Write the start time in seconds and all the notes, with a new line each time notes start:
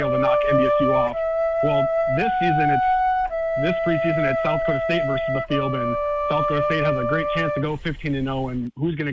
0.00 D5
1.12 E5
2.18 F#5
3.29 E5
5.48 D5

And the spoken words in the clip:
able to knock NDSU off. Well, this season it's this preseason it's South Dakota State versus the field and South Dakota State has a great chance to go 15 and 0 and who's going